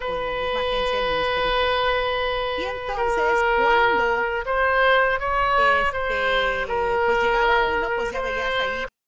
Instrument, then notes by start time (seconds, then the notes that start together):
oboe
0.00 B4
2.96 A#4
4.45 C5
5.19 C#5
5.92 C5
6.67 A#4
8.13 C5